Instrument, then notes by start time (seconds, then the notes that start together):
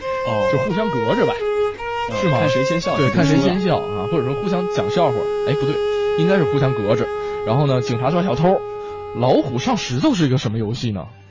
violin
0.00 C5
0.69 A#4
1.39 G#4
1.77 A#4
2.10 C5
2.81 C#5
3.16 C#4
3.54 G#4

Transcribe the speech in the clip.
哦，就互相隔着呗，是吗？看谁先笑，对，看谁先笑啊，或者说互相讲笑话。哎，不对，应该是互相隔着。然后呢，警察抓小偷，老虎上石头是一个什么游戏呢？